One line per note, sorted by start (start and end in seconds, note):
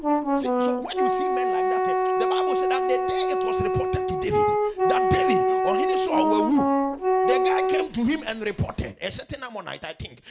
0.00 0.22 D4
0.22 0.41 C#4
0.41 0.86 B3
0.91 4.27 F#4
4.27 4.72 G#4
4.73 6.08 F#4
6.08 6.51 D#4
6.51 6.96 C#4
6.98 7.89 F#4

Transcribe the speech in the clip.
See, so when you see men like that, eh, the Bible said that the day it was reported to David that David or he saw were who the guy came to him and reported a certain Ammonite, I think.